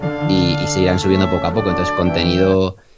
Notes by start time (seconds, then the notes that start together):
0.00 D3 D4 A4 F5
1.01 A3 C#4 E5
1.56 F#3 D4 D5
2.04 E3 E5 G5
2.31 C#4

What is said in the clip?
y, y seguirán subiendo poco a poco. Entonces, contenido